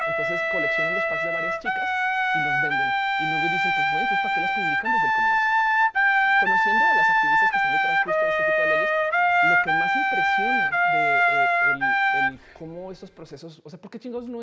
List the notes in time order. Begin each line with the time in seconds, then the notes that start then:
0.00 E5
1.64 F#5
2.69 G5
4.84 A5
5.94 G5
6.45 A5
7.52 G5
8.07 D#5
9.11 F5
9.66 G5
10.71 F5
11.79 G5